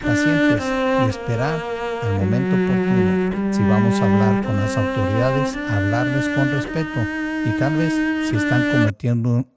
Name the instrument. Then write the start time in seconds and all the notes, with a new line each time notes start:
cello
0.03 D4
0.58 C4
1.10 A#3
2.20 F#3
3.33 G3
4.43 C4
5.53 D4
6.67 D#4
8.33 D4